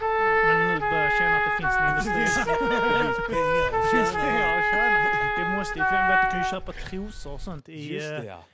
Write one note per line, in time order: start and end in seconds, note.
0.00 0.80 A4
0.80 1.61 G#4
1.61 2.02 F#4
2.05 2.45 G#4
2.45 3.28 A#4
3.31 3.72 B4
3.72 4.12 A4
4.12 5.77 G#4
5.77 6.59 F#4